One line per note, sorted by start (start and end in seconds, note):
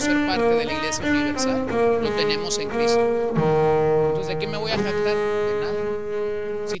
0.00 0.33 D4
0.33 0.66 A#3
0.66 1.00 D#4
1.02 1.34 D4
1.34 1.68 C4
1.70 2.03 A#3
2.03 2.71 G#3
2.71 3.36 A#3
3.36 4.71 D#3
4.74 6.75 G#3